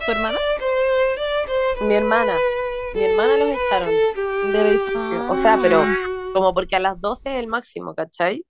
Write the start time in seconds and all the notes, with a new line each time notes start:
0.00 E5
0.28 D5
0.60 C5
1.16 D5
1.47 C5
1.75 B4
2.94 A4
3.53 B4
3.85 A4
4.15 G4
5.30 F#4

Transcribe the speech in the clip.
¿Tu hermana? mi hermana. Mi hermana los echaron del edificio. O sea, pero Ah, como porque a las 12 es el máximo, ¿cachai?